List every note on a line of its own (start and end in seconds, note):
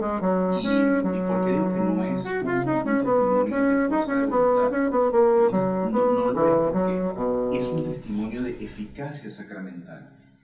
0.00 0.20 G#3
0.20 0.61 F#3
0.62 1.03 C#4
1.03 2.23 F#3
2.23 2.44 F#4
2.45 2.65 F4
2.65 2.84 D#4
2.84 3.03 C#4
3.03 3.44 B3
3.50 3.90 C#4
3.90 4.06 D#4
4.06 4.27 C#4
4.30 4.70 B3
4.70 4.90 C#4
4.91 5.11 B3
5.11 5.51 A#3
5.51 5.91 F#3
5.91 6.32 B3
6.34 6.72 E3
6.72 7.13 F#3
7.14 7.96 B2